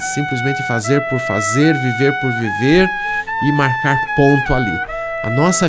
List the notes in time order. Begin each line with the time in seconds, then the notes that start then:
0.00 F#5
0.83 E5
1.61 F#5
2.43 G#5
3.26 A5
4.07 G#5
4.45 F#5
4.88 E5